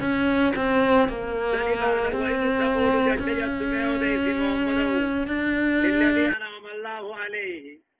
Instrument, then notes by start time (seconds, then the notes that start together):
cello
0.00 C#4
0.56 C4
1.08 A#3
2.11 C4
3.18 C#4
5.27 D4